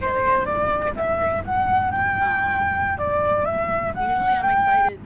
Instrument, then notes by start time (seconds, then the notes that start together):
flute
0.01 C5
0.45 D5
0.95 E5
1.44 F#5
1.91 G5
2.98 D5
3.45 E5
3.94 F#5
4.42 G5